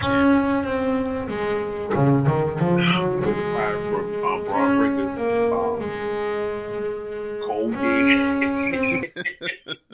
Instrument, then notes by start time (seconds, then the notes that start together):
double bass
0.01 C#4
0.63 C4
1.28 G#3
1.94 C#3
2.26 D#3
2.59 F3
2.90 F#3
3.24 G#3
4.52 C#4
5.16 A#3
5.80 G#3
7.74 C#4
8.70 C4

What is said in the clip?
champion. We're going to pry from um, Bron Breakker's um, cold day.